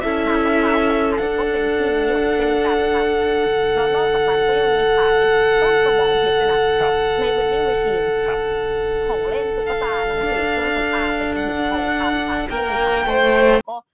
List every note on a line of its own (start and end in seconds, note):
0.00 1.17 C#4
0.00 1.16 E4
0.00 12.48 A4
0.00 1.13 E5
1.16 13.61 D4
1.16 3.46 D4
1.16 9.65 F#5
3.46 10.21 D3
9.65 11.35 F5
10.21 12.48 D4
11.35 12.48 F#5
12.49 13.05 A#3
12.49 13.06 A#4
12.49 13.61 G5
13.05 13.61 A3
13.05 13.61 C5